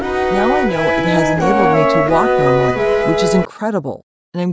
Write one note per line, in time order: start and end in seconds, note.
0.00 0.68 D#4
0.00 0.69 F#4
0.00 1.40 B4
0.00 0.69 F#5
0.68 1.37 E4
0.68 1.03 E4
0.68 1.39 G#5
1.03 1.38 D#4
1.38 2.07 A#3
1.38 2.07 C#4
1.38 2.09 C#5
1.38 1.73 F#5
1.73 2.07 E5
2.07 2.75 B3
2.07 2.75 F#4
2.07 3.45 B4
2.07 2.76 D#5
2.75 3.44 G#3
2.75 3.44 G#4
2.75 3.45 E5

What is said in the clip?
Now I know it has enabled me to walk normally, which is incredible, and I'm